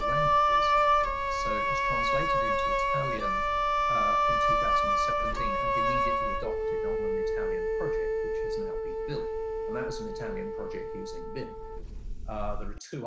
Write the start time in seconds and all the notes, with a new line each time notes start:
0.00 D5
1.04 C#5
3.19 D5
5.35 C#5
6.42 A4